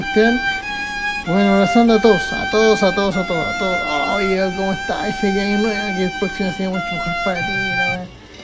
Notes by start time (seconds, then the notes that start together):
0.00 G5
0.62 G#5
1.25 F5
1.87 G5
3.11 F5
4.36 G5
6.73 F5
7.34 G5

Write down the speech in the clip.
Esteban, bueno, abrazando a todos, a todos, a todos, a todos, a todos. Oye, ¿cómo estás? Feliz año nuevo, que el próximo sea mucho mejor para ti, la verdad.